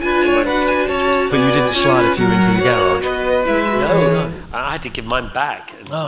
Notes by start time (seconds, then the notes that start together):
0.00 D4 F4 B4 G#5
0.25 C#5
0.45 F#4 B4 F#5
0.67 G#5
0.87 C#4 C#5 A5
1.29 B3 D5 G#5
1.74 C#4 F4 C#5
1.96 B4
2.15 F#3 F#4 A#4 F#5
2.59 A#3 C#5
3.02 B3 B4 D#5
3.45 G#3 E4 E5
3.68 F#4
3.86 E3 G#4 C#5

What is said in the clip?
they weren't particularly interested. But you didn't slide a few into your garage. No, Oh. I had to give mine back, and Oh.